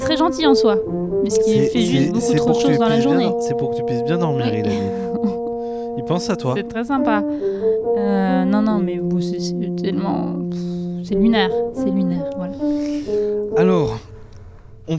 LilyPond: \new Staff \with { instrumentName = "tuba" } { \time 4/4 \tempo 4 = 138 c'4 a4 f8 g8 a4 | f4 ais2.~ | ais1~ | ais1 |
d'4 g8 a8 ais4 c'4 | f1~ | f4. g8 a8 ais8 c'4 | cis'4 d'4 gis4 a4 | }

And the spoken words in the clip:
très gentil en soi. Mais ce qui fait juste beaucoup trop de choses dans la journée. C'est pour que tu puisses bien dormir, Oui. il a dit. Il pense à toi. C'est très sympa. Euh, non, non, mais bon, c'est- tellement. C'est lunaire. C'est lunaire, voilà. Alors, on